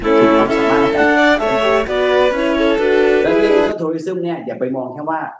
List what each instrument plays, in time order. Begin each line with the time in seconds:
0.01 cello A3, horn C#4, violin E4, clarinet A4
0.46 cello C#4, horn E4, violin A4, clarinet E5
0.92 horn D4, cello D4, clarinet F#5
1.16 violin D5
1.38 cello A3, horn A4, violin C#5, clarinet E5
1.62 horn G4
1.86 cello B3, horn F#4, violin B4, clarinet D5
2.31 cello C#4, horn E4, clarinet C#5
2.58 violin A4
2.78 cello D4, horn F#4, clarinet B4
3.24 cello E4, horn E4, violin G#4
3.48 horn D4